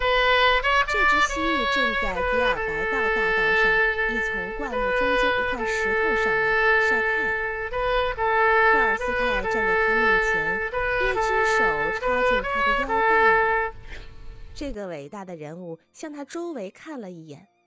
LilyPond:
\new Staff \with { instrumentName = "oboe" } { \time 4/4 \tempo 4 = 140 b'4. cis''8 d''4 cis''4~ | cis''4 b'4 a'2~ | a'2. b'4~ | b'4 a'2.~ |
a'2 b'4 a'4~ | a'4 b'4 a'2~ | a'4 b'4 a'2 | b'4 cis''4 a'2 | }